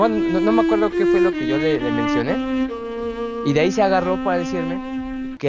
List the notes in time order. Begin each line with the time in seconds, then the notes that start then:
0.00 E4
0.92 F4
1.32 D#4
1.80 D4
2.25 C4
2.69 A#3
3.58 C4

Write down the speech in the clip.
bueno, no, no me acuerdo qué fue lo que yo le, le mencioné. Y de ahí se agarró para decirme que